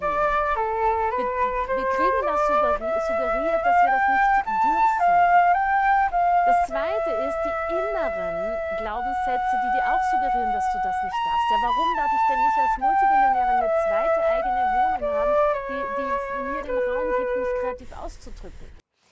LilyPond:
\new Staff \with { instrumentName = "flute" } { \time 4/4 \tempo 4 = 108 d''4 a'4 b'4 c''4 | d''4 e''4. f''8 g''4 | a''4 f''4 g''4 f''4 | e''1 |
fis''1 | ais''4 b''8 a''4. g''4 | fis''8 e''4. fis''4 d''4 | cis''2 b'2 | }